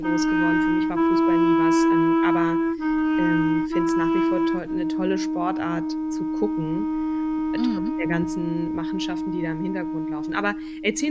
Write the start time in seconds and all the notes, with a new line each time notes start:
0.00 D#4
0.92 E4
2.77 D#4
3.68 E4
4.60 D#4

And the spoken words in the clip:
groß geworden. Für mich war Fußball nie was, ähm, aber ähm, finde es nach wie vor to eine tolle Sportart zu gucken, äh, trotz mhm. der ganzen Machenschaften, die da im Hintergrund laufen. Aber erzähl